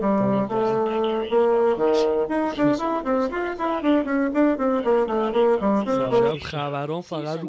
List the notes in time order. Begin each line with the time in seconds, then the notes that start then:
0.00 G3
0.48 A3
1.30 A#3
1.76 D#3
2.28 D#4
2.57 D4
2.78 E4
3.04 C4
3.30 F4
3.58 E4
3.82 D4
4.04 C#4
4.34 D4
4.57 C4
4.84 A#3
5.07 A3
5.32 A#3
5.60 G3
5.85 C4
6.10 A#3